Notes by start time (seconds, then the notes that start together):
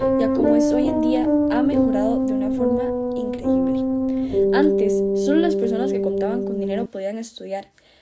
0.00 C4
0.43 D4
0.86 D#4
1.25 D4
1.72 C4
2.57 B3
3.43 C4
4.31 G3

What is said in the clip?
y a como es hoy en día ha mejorado de una forma increíble. Antes, solo las personas que contaban con dinero podían estudiar,